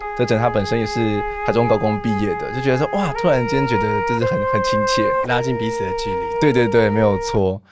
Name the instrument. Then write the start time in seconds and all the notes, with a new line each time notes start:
flute
0.00 G#4
3.14 A#4
4.20 C5
5.28 A#4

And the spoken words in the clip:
德成他本身也是台中高工毕业的，就觉得说哇，突然间觉得就是很很亲切，拉近彼此的距离。对对对，没有错。